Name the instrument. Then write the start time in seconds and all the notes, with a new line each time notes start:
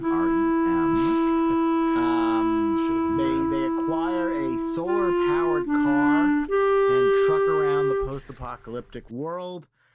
clarinet
0.00 E4
4.84 F4
5.65 D4
6.48 G4